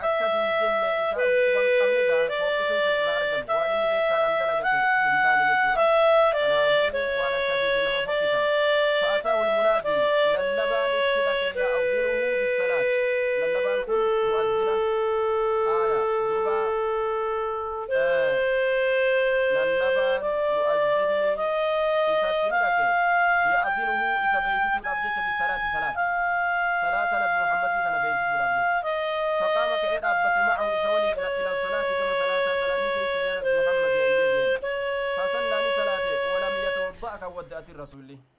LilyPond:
\new Staff \with { instrumentName = "clarinet" } { \time 4/4 \tempo 4 = 52 e''4 b'4 d''4 e''4 | fis''4 e''8 d''8 cis''4 d''4 | e''8 d''8 cis''4 b'2 | a'2.~ a'8 c''8~ |
c''4. d''4 dis''4 f''8~ | f''8 g''4 gis''4 f''4.~ | f''4 dis''4 f''8 dis''8 cis''4~ | cis''4 c''4 cis''2 | }